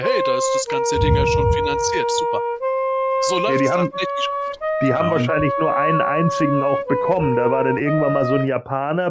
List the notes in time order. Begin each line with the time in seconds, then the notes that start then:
0.00 C5
0.65 A#4
2.59 C5
3.90 C#5
4.60 D#5
5.24 C#5
6.84 B4
7.15 A#4
7.84 D#5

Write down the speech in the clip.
hey, da ist das ganze Ding ja schon finanziert. Super. So läuft ja, es haben, tatsächlich oft. Die haben ja. wahrscheinlich nur einen einzigen auch bekommen. Da war dann irgendwann mal so ein Japaner